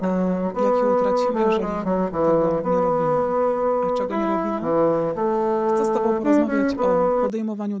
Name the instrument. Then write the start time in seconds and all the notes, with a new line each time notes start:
bassoon
0.00 F#3
0.53 B3
1.33 A3
1.61 G#3
1.84 F#3
2.11 E3
2.62 B3
4.09 E4
4.61 E3
5.15 A3
6.23 D4
6.46 C#4
6.76 B3